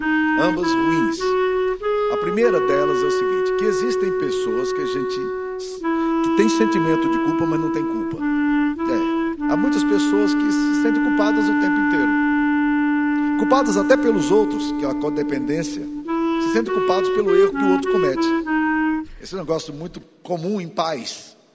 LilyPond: \new Staff \with { instrumentName = "clarinet" } { \time 4/4 \tempo 4 = 101 dis'4 e'4 fis'4 gis'4 | fis'1~ | fis'4.~ fis'16 e'2~ e'16~ | e'4.~ e'16 d'4 e'4 d'16~ |
d'1~ | d'1~ | d'2. e'4 | fis'4 g'8 cis'8 fis'8 e'8 dis'4 | }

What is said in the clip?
ambas ruins. A primeira delas é o seguinte: que existem pessoas que a gente que tem sentimento de culpa, mas não tem culpa. É. Há muitas pessoas que se sentem culpadas o tempo inteiro. Culpadas até pelos outros, que é a codependência, se sentem culpados pelo erro que o outro comete. Esse é um negócio muito comum em pais,